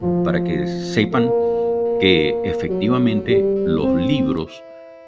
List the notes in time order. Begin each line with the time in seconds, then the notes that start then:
0.01 F3
1.11 A#3
2.67 F#3
3.27 G3
3.82 C4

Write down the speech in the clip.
para que sepan que efectivamente los libros